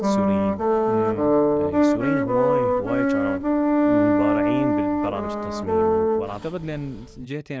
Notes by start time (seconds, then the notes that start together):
0.00 G3
0.57 A3
1.14 D3
1.71 D4
1.98 C#4
2.26 B3
2.83 C#4
3.42 D4
5.12 G#3
5.65 A3